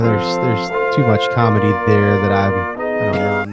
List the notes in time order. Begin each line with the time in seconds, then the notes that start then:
0.00 F3 C4 A4 F5
0.69 A3 F4 C5
1.38 A#3 A#4 D5
2.75 B3 D#4 G#4 D#5
3.12 F5